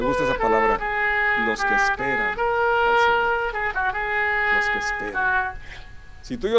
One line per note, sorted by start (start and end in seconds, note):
0.00 0.39 B4
0.39 0.78 A4
0.79 1.58 G#4
1.58 1.97 G4
1.97 2.36 G#4
2.36 3.53 A#4
3.53 3.72 G#4
3.74 3.92 F#4
3.92 5.11 G#4
5.13 5.53 F#4